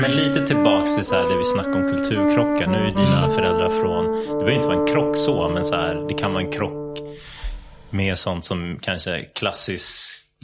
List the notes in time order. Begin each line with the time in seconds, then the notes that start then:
0.00 C#4
0.49 D4
1.07 B3
1.59 C#4
2.13 D4
2.64 F#3
2.94 G3
3.19 A3
4.24 D3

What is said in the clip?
men lite tillbaks till så här, det vi snackade om kulturkrockar. Nu är dina Mm. föräldrar från, det behöver inte vara en krock så, men så här, det kan vara en krock med sånt som kanske klassiskt,